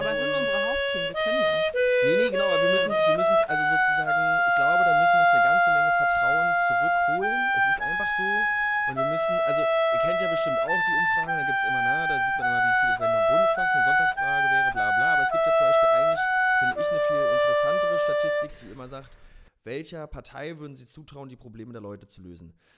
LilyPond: \new Staff \with { instrumentName = "clarinet" } { \time 4/4 \tempo 4 = 104 cis''2 dis''4 b'4 | cis''4 dis''8 e''8 fis''4 f''4~ | f''1~ | f''8 g''4 gis''2 e''8~ |
e''2~ e''8 a''4 g''8~ | g''4. fis''4 e''4 fis''8~ | fis''8 g''4 fis''4 e''4. | fis''4 d''2. | }